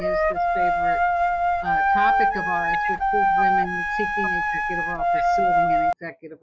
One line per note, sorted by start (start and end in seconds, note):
0.00 0.33 D#5
0.33 1.64 F5
1.64 2.30 G5
2.30 2.96 G#5
2.99 3.64 G5
3.64 4.95 G#5
4.97 5.93 F5